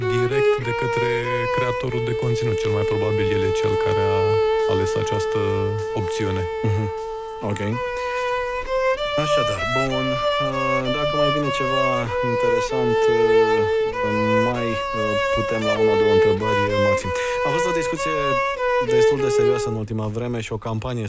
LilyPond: \new Staff \with { instrumentName = "violin" } { \time 4/4 \tempo 4 = 97 fis'8 gis'8 ais'4 b'4 a'4~ | a'1~ | a'1~ | a'8 b'4. c''8 d''4 e''8 |
d''4 cis''8 d''4 cis''4 b'8~ | b'8 a'2 b'4 cis''8~ | cis''4~ cis''16 d''16 a'4 b'8 c''8 b'8~ | b'4 cis''4 b'8 a'8 gis'4 | }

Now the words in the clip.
direct de către creatorul de conținut. Cel mai probabil el e cel care a ales această opțiune. Uh-huh. Ok. Așadar, bun. Uh, dacă mai vine ceva interesant, uh, mai uh, putem la una, două întrebări maxim. A fost o discuție destul de serioasă în ultima vreme și o campanie